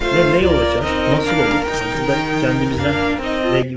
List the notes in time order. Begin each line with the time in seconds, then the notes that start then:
0.00 A3 F4 C5 F5
0.41 A#3 A#4 D5
0.81 C4 D#4 D#5
1.23 A#3 D4 F5
1.63 D#4 G5
1.94 D#3
2.77 A#3 D4 F5
3.17 C4 D#4
3.23 D#5
3.41 F4 A4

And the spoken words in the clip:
ne ne yol açar? Nasıl olur? Yani burada kendimizden ve